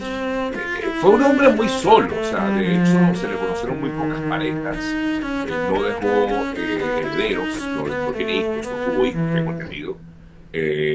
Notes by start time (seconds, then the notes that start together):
0.00 C4
0.55 F4
0.81 E4
1.07 D4
1.57 C4
1.83 A#3
2.10 A3
2.37 G3
2.63 F3
3.14 A#3
3.68 D#3
4.74 D#4
5.22 C#4
5.49 B3
5.76 A#3
6.03 B3
6.30 C#4
6.56 D#4
6.80 B3
7.03 E4
7.32 D#4
7.58 C#4
7.88 B3
8.13 A3
8.63 B3
9.13 E3